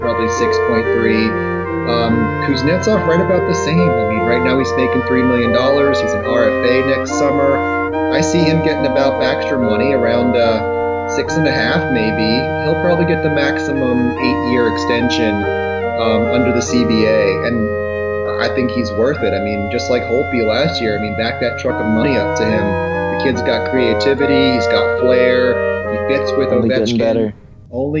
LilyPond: <<
  \new Staff \with { instrumentName = "trumpet" } { \time 4/4 \tempo 4 = 72 d''2 c''2~ | c''8 f''4 d''2 dis''8~ | dis''8 f''4 g''2 f''8~ | f''4. g''2~ g''8~ |
g''8 gis''8 ais''4 g''4 f''4 | dis''2. f''4~ | f''2 fis''4 gis''4 | fis''4 f''4 dis''2 | }
  \new Staff \with { instrumentName = "horn" } { \time 4/4 ais'2.~ ais'8 a'8 | ais'8 c''8 a'8 ais'4 d''4 c''8~ | c''8 ais'2 c''4.~ | c''8 ais'2.~ ais'8~ |
ais'2~ ais'8 dis''8 d''4 | ais'4 c''2 cis''4~ | cis''2~ cis''8 b'4. | ais'8 c''8 d''4 dis''8 d''8 c''4 | }
  \new Staff \with { instrumentName = "trombone" } { \time 4/4 f'4 g'4. f'8 e'8 f'8~ | f'2 ais'8 g'8 gis'8 g'8~ | g'8 f'4 dis'2~ dis'8~ | dis'8 d'4 dis'2~ dis'8~ |
dis'4 f'4 dis'8 ais'4 gis'8 | g'4 gis'2.~ | gis'2 dis'4. d'8 | dis'4 ais'2 gis'8 g'8 | }
  \new Staff \with { instrumentName = "tuba" } { \time 4/4 ais8 a8 g8 f8 e8 d8 c8 f8 | g8 a8 f8 ais4 b4 c'8~ | c'8 d'4 dis'8 d'8 c'8 ais8 gis8~ | gis8 ais4 dis2~ dis8 |
dis'4 d'4 dis'8 g8 ais4 | dis4 gis2 cis'4~ | cis'4 cis4 dis4 f4 | fis8 gis8 ais4 g4 gis4 | }
>>